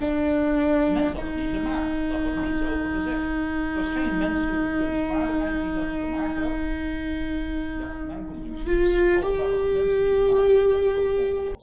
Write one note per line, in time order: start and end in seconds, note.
0.00 1.15 D4
1.15 8.65 D#4
8.66 9.22 F4
9.22 11.53 G4